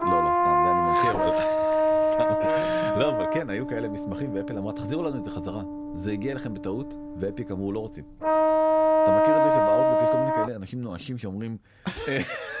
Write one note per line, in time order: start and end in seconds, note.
0.00 1.13 F4
1.16 3.42 D#4
3.42 8.21 D4
8.21 10.48 D#4